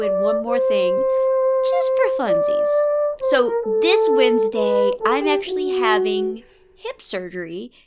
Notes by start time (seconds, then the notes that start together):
0.00 D5
0.46 C5
2.25 D5
3.20 C5
3.42 A#4
3.63 A4
4.53 B4
5.00 A4
5.20 G4
5.46 F#4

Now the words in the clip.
in one more thing just for funsies. So this Wednesday, I'm actually having hip surgery